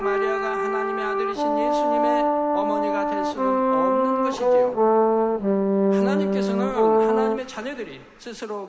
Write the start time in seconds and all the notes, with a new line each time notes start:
0.00 G4
1.35 D4
3.35 C4
4.38 B3
4.73 A3
5.40 G3
6.72 A3